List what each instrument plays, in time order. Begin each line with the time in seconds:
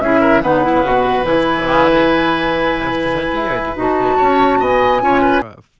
0.00 bassoon C#4, clarinet E4, oboe G#4, flute E5
0.20 oboe A#4
0.42 bassoon B3, clarinet D#4, oboe B4, flute F#5
0.63 clarinet E4
0.84 bassoon B2, clarinet F#4
1.23 bassoon E3, clarinet E4, flute G#5
3.34 bassoon E4
3.76 bassoon D#4, clarinet F#4, flute A5
4.16 bassoon C#4, oboe C#5
4.59 bassoon B3, oboe D#5, flute G#5
5.00 bassoon C#4, clarinet F4, oboe C#5
5.21 oboe B4